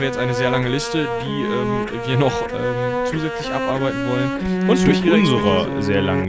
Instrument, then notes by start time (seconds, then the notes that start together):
cello
0.00 B3
0.63 A#3
1.25 G#3
1.89 A#3
2.49 B3
3.15 A#3
3.43 C4
3.77 C#4
4.40 F#3
5.03 G#3
5.63 C#3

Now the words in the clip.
wir jetzt eine sehr lange Liste, die ähm, wir noch ähm, zusätzlich abarbeiten wollen. Und zu durch Ihre unserer Expertise sehr langen